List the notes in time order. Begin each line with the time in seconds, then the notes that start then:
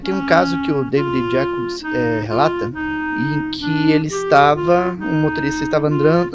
0.02 C#4
0.94 F4
1.80 D#4
2.26 F4
2.71 D#4
3.58 D4
4.09 G4
4.53 F4
4.96 D#4
5.87 F4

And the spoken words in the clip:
tem um caso que o David Jacobs é, relata, em que ele estava, um motorista estava andando,